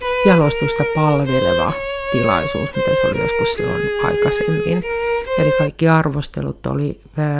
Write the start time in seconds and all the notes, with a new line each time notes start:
0.00 B4
0.40 A#4
1.25 C5
1.68 C#5
2.73 C5
3.13 A#4
3.55 G#4
4.82 A#4
5.26 C5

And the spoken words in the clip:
jalostusta palveleva tilaisuus, mitä se oli joskus silloin aikaisemmin. Eli kaikki arvostelut oli